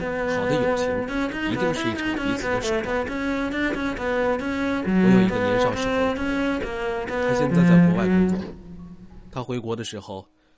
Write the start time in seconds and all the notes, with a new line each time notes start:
0.00 B3
1.08 C#4
1.32 D#4
1.55 B3
1.75 E4
1.95 D#4
2.17 C#4
2.42 B3
2.62 A3
2.84 B3
3.08 C#4
3.52 D4
3.74 C#4
3.97 B3
4.39 C#4
4.85 F#3
5.28 B3
5.73 C4
6.16 C#4
6.63 A#3
7.09 B3
7.50 F3
7.96 F#3